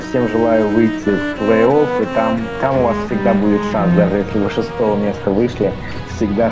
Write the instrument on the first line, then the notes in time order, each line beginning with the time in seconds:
cello
0.00 D#4
1.03 D4
1.36 C4
1.71 B3
2.03 C4
2.38 A#3
2.75 G#3
3.09 G3
3.42 G#3
3.77 F3
4.10 A#3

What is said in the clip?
Всем желаю выйти в плей-офф, и там, там у вас всегда будет шанс, даже если вы шестого места вышли, всегда